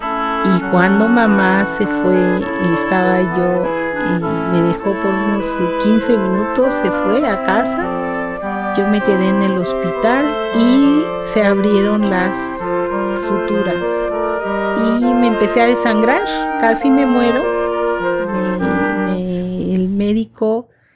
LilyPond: <<
  \new Staff \with { instrumentName = "flute" } { \time 4/4 \tempo 4 = 100 a'2.~ a'8 b'8 | cis''4 b'2 a'4 | cis''4 b'4 c''4 d''4 | e''4 d''2 c''4 |
e''2 d''2 | c''2. d''4 | dis''4 f''8 dis''8 d''4 g''4 | f''8 dis''8 d''4 c''4 ais'4 | }
  \new Staff \with { instrumentName = "oboe" } { \time 4/4 e'4 fis'2~ fis'8 gis'8 | a'2 gis'4 e'4 | a'4 b'4. a'8 g'8 f'8 | e'4 a'4 g'2 |
c''2. b'4 | g'4 a'8 ais'8 c''4. ais'8~ | ais'4 c''4 ais'2 | c''4. ais'4 a'8 g'4 | }
  \new Staff \with { instrumentName = "clarinet" } { \time 4/4 cis'2. d'4 | e'4. b8 e'8 d'8 cis'4 | e'2. d'4 | c'2 b4 e'4 |
g'4 a'2 g'8 f'8 | e'4 f'2. | g'4 f'2 dis'8 d'8 | c'4 f'4. dis'8 d'4 | }
  \new Staff \with { instrumentName = "bassoon" } { \time 4/4 a4 fis4 e4 d4 | cis8 d8 e2 a,4 | a4 gis4 a4 b4 | c'4 f4 g4 c4 |
c'8 b8 a8 g8 f4 g4 | c4 f8 g8 a8 f8 ais8 a8 | g4 a4 ais4 dis'4 | a4 ais4 f4 g4 | }
>>